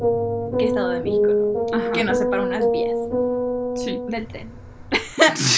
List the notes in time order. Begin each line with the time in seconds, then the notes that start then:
0.00 A#3
0.52 B3
1.05 G#3
1.54 A#3
2.08 B3
2.59 A#3
3.10 B3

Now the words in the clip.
que Estado de México, ¿no? Ajá. Que nos separa unas vías Sí. del tren.